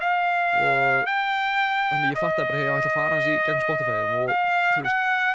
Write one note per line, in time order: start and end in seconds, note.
0.00 1.06 F5
1.06 2.13 G5
2.14 4.27 D#5
4.27 4.81 F5
4.83 5.34 F#5